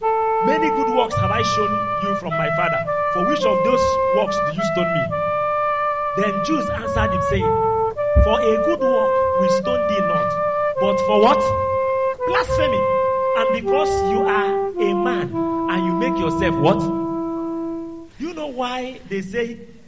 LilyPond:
\new Staff \with { instrumentName = "saxophone" } { \time 4/4 \tempo 4 = 106 a'2 d''2 | e''4 d''4 c''4. d''8 | e''4 d''2. | cis''4 a'4 d''4. c''8~ |
c''4 d''2 c''4~ | c''4. b'8 c''2 | g'2 f'4 e'4~ | e'1 | }